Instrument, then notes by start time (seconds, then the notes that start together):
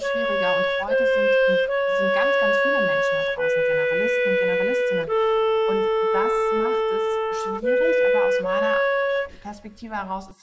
clarinet
0.00 C#5
0.87 C5
1.68 C#5
3.37 B4
5.07 A4
7.62 B4
8.43 C#5